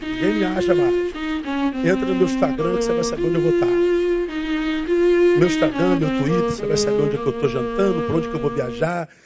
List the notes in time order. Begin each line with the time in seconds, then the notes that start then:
0.02 D#4
0.55 F4
1.14 D#4
1.44 C#4
1.72 C4
2.58 A#3
3.17 F4
4.28 D#4
4.87 F4
5.42 D#4
5.72 C#4
6.01 C4
6.27 A#3
6.58 G#3
7.15 A#3